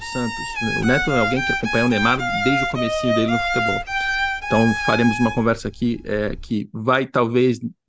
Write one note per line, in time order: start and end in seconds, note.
0.00 0.55 A#5
0.55 0.82 G#5
0.82 1.09 F#5
1.09 1.35 F5
1.35 1.62 G5
1.64 1.90 G#5
1.90 2.17 G5
2.19 2.74 F5
2.75 3.28 D#5
3.28 3.83 F5
3.86 4.41 G5
4.41 5.51 G#5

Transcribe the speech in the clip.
Santos. O Neto é alguém que acompanhou o Neymar desde o comecinho dele no futebol. Então faremos uma conversa aqui é, que vai talvez